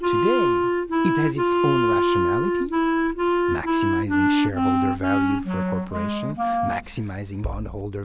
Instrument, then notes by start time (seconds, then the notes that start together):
clarinet
0.00 F4
0.87 E4
1.35 F4
2.68 E4
3.15 F4
3.63 E4
4.06 D4
4.51 C4
4.99 C#4
5.42 F#3
5.89 G#3
6.35 A#3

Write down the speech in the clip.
today it has its own rationality, maximizing shareholder value for a corporation, maximizing bondholder